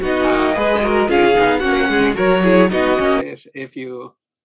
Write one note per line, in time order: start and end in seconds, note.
0.00 0.29 B3
0.00 0.54 D#4
0.00 0.54 F#4
0.00 1.10 D#5
0.29 0.56 A#3
0.54 1.08 G#3
0.54 0.81 G#4
0.54 0.81 B4
0.82 1.07 F#4
0.82 1.10 A#4
1.07 1.35 C#4
1.07 1.34 F4
1.07 1.59 G#4
1.07 1.59 F5
1.34 1.63 B3
1.34 1.60 D#4
1.59 1.88 A#3
1.59 2.14 C#4
1.59 1.86 F#4
1.59 2.12 F#5
1.88 2.15 G#3
1.88 2.15 G#4
2.14 2.71 F#3
2.14 2.41 F#4
2.14 2.42 A#4
2.14 2.71 C#5
2.43 2.69 E4
2.43 2.70 G#4
2.70 2.98 B3
2.70 2.96 D#4
2.70 3.21 F#4
2.70 3.21 D#5
2.96 3.21 A#3
2.96 3.21 C#4